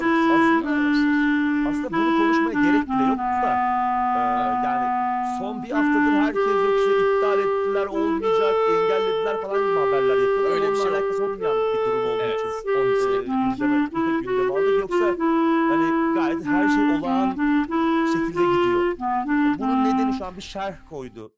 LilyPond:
\new Staff \with { instrumentName = "clarinet" } { \time 4/4 \tempo 4 = 95 e'4 d'2 e'4 | d'8 c'8 b2.~ | b4 d'4 g'2~ | g'8 e'8 a'2 g'4~ |
g'2 a'2 | g'4 c'8 d'8 e'8 fis'8 g'8 f'8 | e'2 d'4 c'8 d'8 | e'4 f'4 b8 d'8 c'4 | }